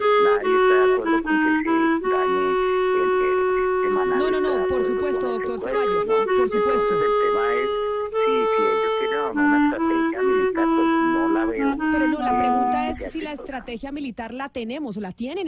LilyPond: \new Staff \with { instrumentName = "clarinet" } { \time 4/4 \tempo 4 = 148 gis'4 fis'4. e'8 dis'4 | e'4 fis'2.~ | fis'1~ | fis'2 gis'4 a'8 fis'8 |
gis'1 | a'2. d'4 | e'4 fis'4 e'2~ | e'8 cis'8 dis'4 b2 | }